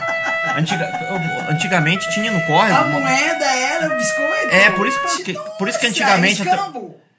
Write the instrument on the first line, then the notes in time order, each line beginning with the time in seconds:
trumpet
0.00 E5
0.68 F#5
1.94 E5
3.21 F#5
3.88 D#5
4.51 C#5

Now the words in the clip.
Antiga- antigamente tinha no córrego. A uma- moeda era o biscoito? É, por isso que- que- por isso que antigamente Escambo.